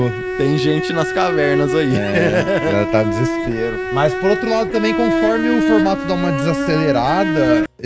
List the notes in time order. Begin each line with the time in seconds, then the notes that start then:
0.00 F#4
2.33 E4
3.51 F#4
4.72 E4
5.30 D#4
5.86 C#4
7.06 D#4